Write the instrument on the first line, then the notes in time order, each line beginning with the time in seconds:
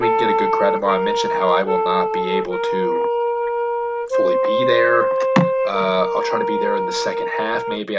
saxophone
0.00 A4
0.84 A#4
1.64 A4
2.48 A#4
4.09 C5
5.72 A#4